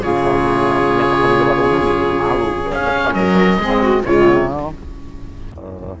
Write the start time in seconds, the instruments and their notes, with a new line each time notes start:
0.00 cello C#3, saxophone F4, viola G#4, oboe C#5
2.71 cello C#4, saxophone C#4, oboe F5
3.13 cello F#3, viola A#4, oboe D#5
3.58 cello G#3, saxophone C4, viola G#4
3.81 viola F#4
4.04 cello C#3, saxophone G#3, viola F4, oboe C#5